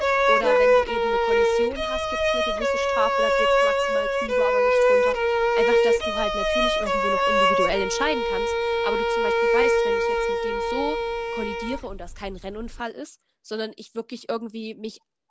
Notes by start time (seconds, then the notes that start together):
0.00 C#5
0.42 B4
0.86 A#4
1.75 D#5
2.60 C#5
4.28 B4
5.14 A#4
6.00 D#5
6.85 C#5
7.72 A#4